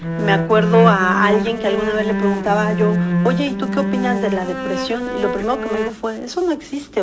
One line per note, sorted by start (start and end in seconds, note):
0.00 0.49 E3
0.49 0.97 F3
0.97 1.46 G3
1.47 1.94 A3
1.94 2.44 G3
2.47 3.46 F3
3.46 4.42 G3
4.42 4.90 C4
4.90 5.39 B3
5.41 5.90 A3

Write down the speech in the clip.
Me acuerdo a alguien que alguna vez le preguntaba yo, oye, ¿y tú qué opinas de la depresión? Y lo primero que me dijo fue, eso no existe.